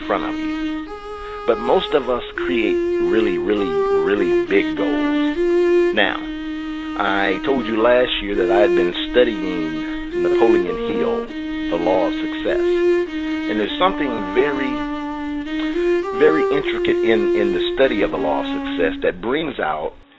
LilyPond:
\new Staff \with { instrumentName = "viola" } { \time 4/4 \tempo 4 = 101 dis'4. gis'2~ gis'8 | f'2 g'4 f'8 dis'8 | d'4 f'4 dis'2~ | dis'2 f'4 dis'4~ |
dis'4 f'4 ais4 dis'4~ | dis'4 f'4 dis'4 d'4~ | d'2 dis'8 f'8 g'4 | f'2 dis'8 cis'4. | }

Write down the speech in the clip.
front of you. But most of us create really, really, really big goals. Now, I told you last year that I had been studying Napoleon Hill, The Law of Success. And there's something very very intricate in in the study of the law of success that brings out